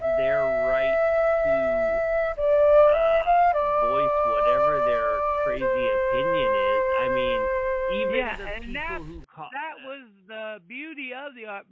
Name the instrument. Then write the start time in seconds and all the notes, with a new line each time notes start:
flute
0.00 E5
2.36 D5
2.93 E5
3.25 F5
3.53 D5
5.59 C5